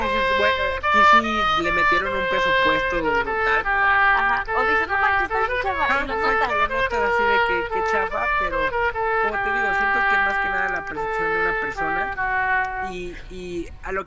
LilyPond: \new Staff \with { instrumentName = "oboe" } { \time 4/4 \tempo 4 = 148 c''2 d''4 dis''4 | d''4 c''2~ c''8 ais'8 | a'4 g'2 a'4 | g'4 a'8 b'8 cis''4 a'4 |
d''8 c''8 ais'2 a'4 | d''4 c''8 ais'8 a'4 g'4~ | g'2. a'4~ | a'4 g'4 fis'2 | }